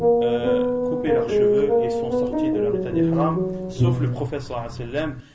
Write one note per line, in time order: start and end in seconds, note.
0.00 0.42 A#3
0.43 1.05 B3
1.06 1.27 A#3
1.28 1.68 G#3
1.68 2.09 A#3
2.09 2.30 B3
2.32 2.53 D#4
2.53 2.70 G#3
2.70 2.91 F#3
2.92 3.34 E3
3.34 3.75 F#3
3.78 4.20 B2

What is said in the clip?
euh, coupé leurs cheveux et sont sortis de leur état d'ihram, sauf le professeur sallam